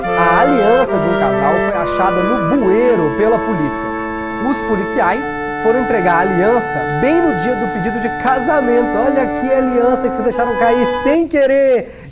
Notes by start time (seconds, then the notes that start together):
0.00 F3 A4 D5 F5
0.47 C5
0.85 G3 G4 A#4 E5
1.31 A4
1.71 G#3 F4 B4 D5
2.15 E4
2.59 A3 A4 C#5
5.15 D3 D4 F#5
8.58 D4
9.44 C4
10.30 B3 B4 G#5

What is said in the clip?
a aliança de um casal foi achada no bueiro pela polícia. Os policiais foram entregar a aliança bem no dia do pedido de casamento. Olha a aliança que vocês deixaram cair sem querer.